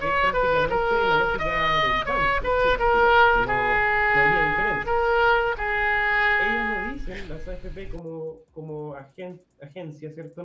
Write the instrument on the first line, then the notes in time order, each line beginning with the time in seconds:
oboe
0.00 C#5
0.33 B4
0.70 A#4
1.38 D#5
2.05 C#5
2.43 B4
2.79 A#4
3.47 G#4
4.86 A#4
5.57 G#4